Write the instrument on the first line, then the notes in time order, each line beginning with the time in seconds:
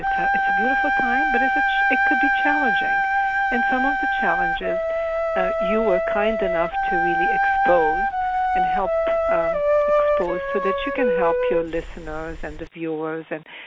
flute
0.00 G5
4.61 E5
6.70 G5
8.10 F#5
8.83 E5
9.53 D5
10.26 C#5
10.96 B4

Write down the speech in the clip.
It's a, it's a beautiful time, but it's a ch- it could be challenging, and some of the challenges uh, you were kind enough to really expose and help um, expose so that you can help your listeners and the viewers and